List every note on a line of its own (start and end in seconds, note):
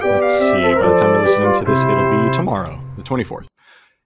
0.00 0.39 B3
0.00 0.61 G4
0.00 0.62 D5
0.00 0.21 G5
0.21 0.40 F5
0.39 0.79 C4
0.39 0.81 E5
0.62 0.72 A4
0.62 1.22 C5
0.75 0.83 A#4
0.82 1.23 F3
0.82 1.24 A4
0.82 1.64 D5
1.22 1.64 G3
1.22 1.43 G4
1.22 1.63 B4
1.43 1.63 F4
1.63 2.48 C3
1.63 2.45 E4
1.63 2.45 G4
1.63 2.47 C5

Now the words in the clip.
Let's see. By the time you're listening to this, it'll be tomorrow, the 24th.